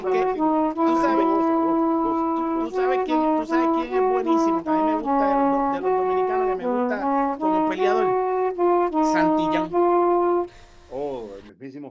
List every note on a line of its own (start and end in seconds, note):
0.00 0.35 F#4
0.35 0.73 D#4
0.73 2.68 E4
2.69 3.05 F#4
3.05 3.44 D#4
3.45 3.84 E4
3.87 4.22 F#4
4.22 4.61 E4
4.63 5.00 D#4
5.00 5.78 C#4
5.79 6.57 F#4
6.58 6.97 B3
6.97 7.36 C#4
7.37 7.74 D#4
7.74 8.52 F#4
8.53 8.89 F4
8.89 9.67 D#4
9.68 10.46 F4